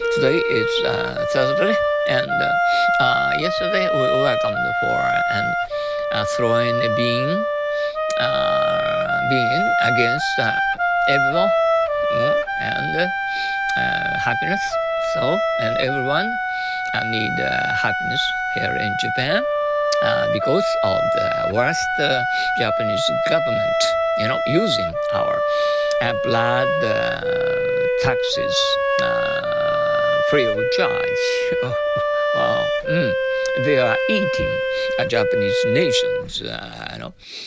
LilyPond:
\new Staff \with { instrumentName = "clarinet" } { \time 4/4 \tempo 4 = 53 ais'4 d''4 f''4 dis''4 | f''4 d''2 dis''4 | f''4 g''8 f''8 e''8 d''8 g''4~ | g''4 e''4 fis''2~ |
fis''4 d''4 e''4 fis''4 | e''2 d''4 cis''4 | b'4 cis''4 d''4 b'4 | d''4 c''2 b'4 | }